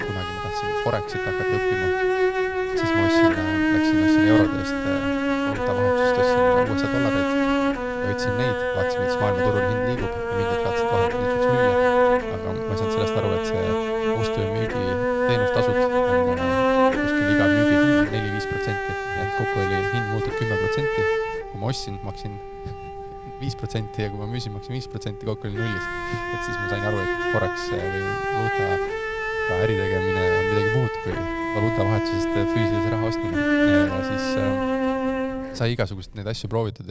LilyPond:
\new Staff \with { instrumentName = "cello" } { \time 4/4 \tempo 4 = 54 gis'4 fis'4. e'8 dis'4 | cis'4 b4 cis'4 b4~ | b4 ais4 b4 a4~ | a4~ a16 b4. c'8 d'8.~ |
d'16 g'2 a'4 g'8.~ | g'2. f'4~ | f'4 g'4 a'2 | e'2 d'8 c'4. | }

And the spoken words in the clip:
kunagi ma tahtsin Forexit hakata õppima, siis ma ostsin äh,, läksin, ostsin eurode eest äh, valuutavahetusest, ostsin USA dollareid ja hoidsin neid, vaatasin, kuidas maailmaturul hind liigub ja mingi hetk vaatasin, et oh, et nüüd võiks müüa. Aga ma ei saanud sellest aru, et see ostu ja müügi teenustasud on äh, kuskil iga müügiga on neli-viis protsenti -hmm. nii et kokku oli hind muutunud kümme protsenti. kui ma ostsin, maksin viis protsenti ja kui ma müüsin, maksin viis protsenti, kokku oli nullis. et siis ma sain aru, et Forex äh, või valuuta ka äritegemine on midagi muud kui valuutavahetusest füüsilise raha ostmine ja siis äh, sai igasugust neid asju proovitud